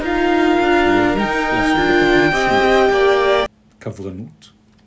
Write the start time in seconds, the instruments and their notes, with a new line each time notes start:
0.00 cello D#4, viola F4, violin A#4 F5
0.60 cello D4
1.15 viola D#4, cello D#4, violin G5
1.76 cello D4, viola F4
2.31 cello C4, viola G4, violin D#5
2.89 cello A#3, violin D5